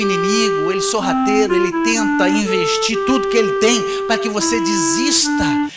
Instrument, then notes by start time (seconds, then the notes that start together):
clarinet
0.00 G4
0.99 C4
1.46 F4
1.71 E4
1.94 D4
2.43 A4
2.91 G4
4.37 E4
5.20 D4